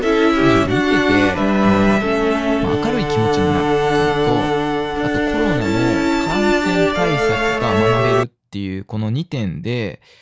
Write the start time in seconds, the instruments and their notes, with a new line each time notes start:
0.00 cello C#4, viola E4, violin A4 E5
0.35 violin G4
0.66 viola D4, cello D4, violin F#4 F#5
1.33 cello G3, violin B4 E5
1.99 cello A3, viola C#4, violin A4
2.66 cello D3, viola D4, violin F#5
4.95 cello D4
5.60 cello C#4, viola E4, violin A5
6.30 cello D4, viola F4, violin D5
6.62 viola G4
6.94 cello A3, viola A4, violin F5
7.28 violin C#5
7.60 violin E5
7.94 viola G4